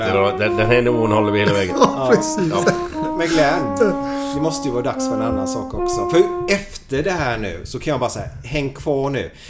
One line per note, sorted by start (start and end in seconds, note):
0.00 0.41 F#4
0.41 0.82 F4
0.84 1.64 D#4
1.64 2.05 C#4
2.06 2.47 D#4
2.48 2.89 F4
2.89 3.28 D#4
3.28 4.91 C#4
4.91 5.73 C4
5.73 6.55 F4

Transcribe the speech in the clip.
jättebra. Den, den här nivån håller vi hela vägen. ja, precis. Ja. Men Glenn, det måste ju vara dags för en annan sak också. För efter det här nu så kan jag bara säga, häng kvar nu.